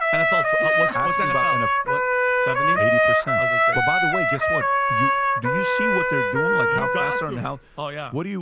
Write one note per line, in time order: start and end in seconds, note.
0.00 0.44 E5
0.44 0.90 D#5
0.92 1.85 C#5
1.86 2.54 B4
2.54 2.75 C#5
2.75 3.22 D#5
3.26 3.73 E5
3.73 4.13 F#5
4.13 4.36 E5
4.40 4.60 D#5
4.60 5.41 C#5
5.44 6.34 B4
6.34 6.80 A#4
6.80 7.26 B4